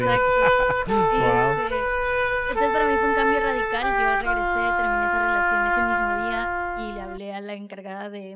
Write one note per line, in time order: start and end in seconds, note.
0.00 0.85 B4
0.88 1.70 A4
1.70 2.55 B4
2.55 3.81 A4
3.81 4.23 G4
4.24 7.18 F4